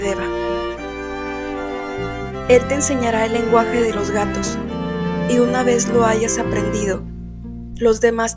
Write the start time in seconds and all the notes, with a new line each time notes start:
0.00 A#3 F4 A#4 D5
0.77 B3 D4 G4 G5
1.55 F5
2.30 C4 E5
3.11 A3 A4 F5
3.87 G3 E4 E5
4.67 F3 A4 D5
5.44 G3 B3 G4
5.86 F4
6.22 C3 G3 E4 C5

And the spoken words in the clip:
deba. Él te enseñará el lenguaje de los gatos y una vez lo hayas aprendido, los demás